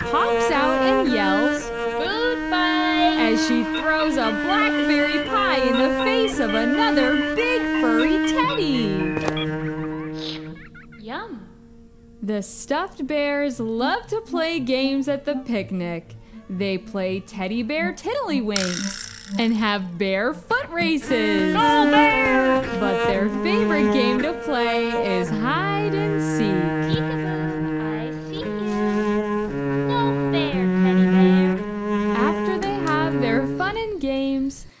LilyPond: \new Staff \with { instrumentName = "cello" } { \time 4/4 \tempo 4 = 57 ais8 c'8 d'8 ais8 dis'2 | d'4 c'4 d'4 dis'4 | dis2 ais2~ | ais1~ |
ais1 | dis'8 d'8 c'8 ais8 gis4 ais4 | dis2. gis4 | cis4 fis4 gis4 cis4 | }